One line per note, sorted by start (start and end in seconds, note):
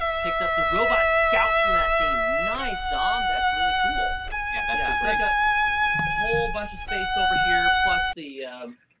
0.00 2.57 E5
2.58 4.29 F#5
4.31 6.87 G#5
6.87 8.13 F#5